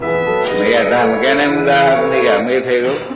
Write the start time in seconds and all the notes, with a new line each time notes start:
0.00 E3 B3 G#4 E5
0.25 F#3 A4
0.46 G#3 B4 D#5
0.75 E4
0.96 A3 C#5
1.24 A4
1.46 E3 G#4 B4
1.93 A3 B4 C#5
2.17 A4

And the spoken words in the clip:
မေရသားမကဲနိုင်ဘူးသားသမီးကမေဖေကို